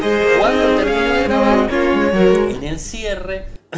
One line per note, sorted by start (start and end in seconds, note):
0.00 0.23 G#3
0.00 0.43 G#4
0.00 0.43 C5
0.00 0.84 D#5
0.23 0.42 A#3
0.42 0.82 C4
0.42 0.87 D#4
0.42 1.48 G#4
0.82 1.24 C#4
0.82 1.29 C#4
0.82 1.28 F5
1.25 1.67 G#3
1.25 1.69 C4
1.25 1.69 D#5
1.48 1.69 F#4
1.69 1.92 A#3
1.69 2.11 C#4
1.69 2.13 F4
1.69 2.53 C#5
1.93 2.13 G#3
2.13 2.31 F#3
2.13 2.56 F#4
2.13 2.56 A#4
2.31 2.52 G#3